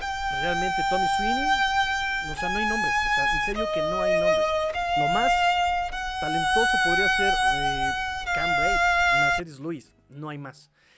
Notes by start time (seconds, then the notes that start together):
0.00 G5
2.36 G#5
3.55 D#5
4.74 F5
5.91 F#5
8.26 F5